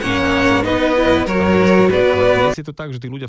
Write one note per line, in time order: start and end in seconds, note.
0.00 0.64 A#3
0.00 0.63 C#4
0.00 0.64 C#5
0.00 0.63 F#5
0.63 1.26 B3
0.63 0.94 D#4
0.63 1.25 B4
0.63 1.27 D#5
0.96 1.27 E4
1.25 1.89 F#3
1.25 2.54 F#4
1.25 1.88 A#4
1.25 1.90 C#5
1.89 2.54 B3
1.89 2.53 B4
1.89 2.54 D5